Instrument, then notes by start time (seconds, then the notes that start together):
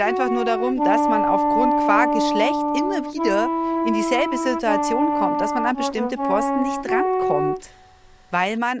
saxophone
0.00 F#4
0.73 D4
3.13 E4
4.62 D4
5.72 C#4
5.93 B3
6.13 C#4
6.84 F#4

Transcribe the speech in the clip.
einfach nur darum, dass man aufgrund qua Geschlecht immer wieder in dieselbe Situation kommt, dass man an bestimmte Posten nicht drankommt, weil man